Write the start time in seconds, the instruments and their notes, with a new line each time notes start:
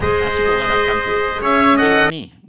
0.00 double bass G#3, clarinet G#4, trumpet C5, oboe D#5
1.41 double bass C#4, trumpet C#5, oboe E5
1.76 clarinet A4, trumpet D#5, oboe F#5